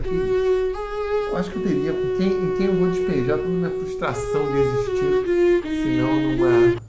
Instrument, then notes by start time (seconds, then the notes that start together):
viola
0.04 F#4
0.74 G#4
1.52 F#4
4.12 G#4
4.86 F#4
5.24 F4
5.63 D#4
6.37 F4